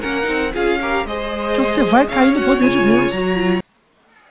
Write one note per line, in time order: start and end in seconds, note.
0.00 0.28 A#3
0.00 0.23 C#4
0.00 0.52 A#4
0.00 0.52 F#5
0.23 0.54 C4
0.23 0.49 D#4
0.53 1.04 C#4
0.53 0.79 F4
0.53 0.79 G#4
0.53 1.06 F5
0.81 1.07 G4
0.81 1.07 A#4
1.04 2.08 G#3
1.04 2.35 G#4
1.04 2.08 C5
1.04 2.08 D#5
2.08 2.60 C#4
2.08 3.60 C#5
2.08 2.34 F5
2.35 2.60 F#4
2.35 2.61 F#5
2.60 3.12 C#3
2.60 3.13 F4
2.60 3.10 G#5
3.10 3.60 F#3
3.10 3.35 F#4
3.10 3.60 A#5
3.35 3.60 F4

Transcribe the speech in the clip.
Que você vai cair no poder de Deus.